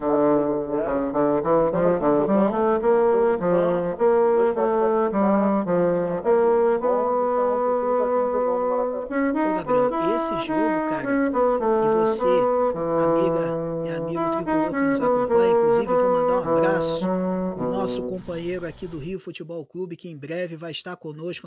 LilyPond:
\new Staff \with { instrumentName = "bassoon" } { \time 4/4 \tempo 4 = 106 d4. cis8 d8 e8 f8 d8 | g8 a8 ais4 f4 ais4 | a4 g4 f4 ais4 | b1 |
cis'8 dis'8 b8 e'4 dis'4 cis'8 | b8 a4 b4 e4.~ | e4 e'8 dis'8 cis'8 b8 ais4 | b4 e4 fis4 b,4 | }